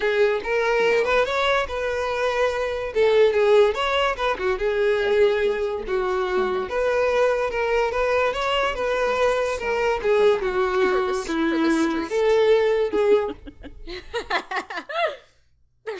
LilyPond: \new Staff \with { instrumentName = "violin" } { \time 4/4 \tempo 4 = 144 gis'4 ais'4. b'8 cis''4 | b'2. a'4 | gis'4 cis''4 b'8 fis'8 gis'4~ | gis'2 fis'2 |
b'2 ais'4 b'4 | cis''4 b'2 ais'4 | gis'4 fis'2 e'4~ | e'4 a'2 gis'4 | }